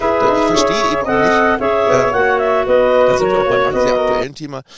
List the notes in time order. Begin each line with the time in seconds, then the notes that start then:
0.00 E4 G#4 B4 E5
0.27 D#4
0.53 C#4 C#5
1.04 C4 A4 D#5 F#5
1.59 C#4 G#4 C#5 E5
1.87 B3
2.12 A#3 F#4 F#5
2.38 E5
2.66 B3 B4 D#5
3.18 F#3 A#4 C#5
3.43 A#3 C#5
3.72 B3 B4 D#5
3.96 A#4